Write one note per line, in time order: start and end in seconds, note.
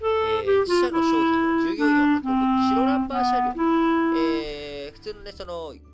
0.00 0.44 A4
0.44 0.66 G4
0.66 0.88 F4
0.90 1.76 E4
1.76 2.20 D4
2.21 3.09 C4
3.09 3.54 B3
3.55 4.43 E4